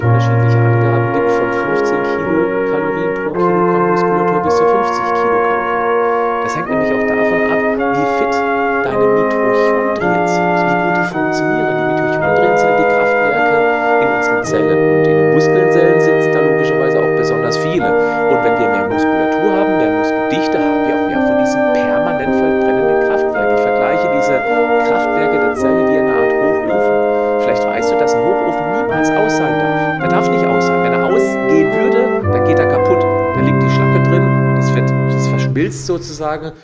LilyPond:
<<
  \new Staff \with { instrumentName = "trumpet" } { \time 4/4 \tempo 4 = 54 ais'2. c''4 | cis''2 dis''4 f''4 | dis''4 f''4 fis''4 f''4~ | f''4 dis''2. |
f''4 g''2.~ | g''4 f''2 dis''4 | f''2 g''4 f''4 | e''4 d''8 c''2~ c''8 | }
  \new Staff \with { instrumentName = "horn" } { \time 4/4 f'2 ais'4 a'4 | ais'2 gis'2~ | gis'2 fis'4 b'4 | ais'4 g'2. |
ais'2. d''4 | g'4 c''4 ais'8 gis'8 g'4 | c''4 ais'2 gis'4 | g'4 f'8 e'2~ e'8 | }
  \new Staff \with { instrumentName = "trombone" } { \time 4/4 cis'2. f'4~ | f'2 dis'4 cis'4 | c'4 d'4 dis'2 | d'4 ais2. |
d'4 dis'2 d'4 | dis'2 d'4 dis'4~ | dis'4 d'4 dis'8 d'8 c'4~ | c'8 a8 b4 g2 | }
  \new Staff \with { instrumentName = "tuba" } { \time 4/4 ais,4 ais8 gis8 fis4 f4 | ais2 c'4 cis'4 | gis4 f4 dis4 gis4 | ais4 dis2. |
ais4 dis'4. d'8 c'8 b8 | c'8 ais8 gis4 ais4 c'8 ais8 | gis4 ais4 dis4 f4 | g4 g,4 c2 | }
>>